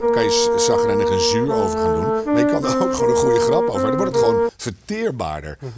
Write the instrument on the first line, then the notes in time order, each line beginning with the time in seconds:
bassoon
0.00 A#3
1.47 A3
2.25 D4
2.61 C4
2.97 A#3
3.73 C4
4.12 A#3